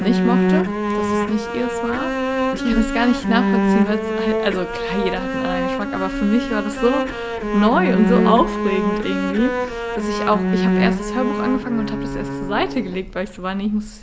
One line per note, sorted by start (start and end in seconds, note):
0.00 0.65 F#3
0.65 1.28 G#3
1.28 1.93 A#3
1.96 2.57 C4
2.57 3.22 C#4
3.23 3.86 G3
3.86 4.50 A3
4.53 5.17 A#3
5.17 5.81 C4
5.82 6.75 C#4
6.75 7.07 C4
7.09 7.41 A#3
7.41 7.71 G#3
7.71 8.35 F#3
8.38 9.03 G#3
9.03 9.35 C#4
9.37 9.68 B3
9.68 10.00 A#3
10.00 10.32 G#3
10.33 10.96 F#3
10.96 11.61 G#3
11.61 12.90 C#3